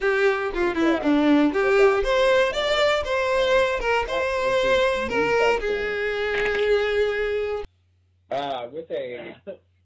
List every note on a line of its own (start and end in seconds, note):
0.00 0.51 G4
0.53 0.74 F4
0.74 1.00 E4
1.02 1.53 D4
1.53 2.03 G4
2.03 2.52 C5
2.52 3.03 D5
3.04 3.80 C5
3.80 4.05 A#4
4.07 5.08 C5
5.08 5.59 A#4
5.60 7.63 G#4